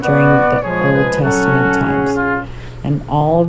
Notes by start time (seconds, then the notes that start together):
0.00 B3 F#4 D5
0.61 F3 G#3 G#4 C#5
0.93 B4
1.21 F#3 C#4 F#4 A4
1.82 C#3 G#4
2.15 F4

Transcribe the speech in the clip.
during the Old Testament times, and all of